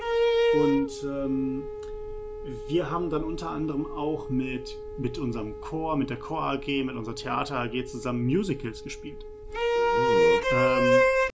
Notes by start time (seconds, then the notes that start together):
0.00 A#4
0.86 G#4
9.55 A#4
10.42 C5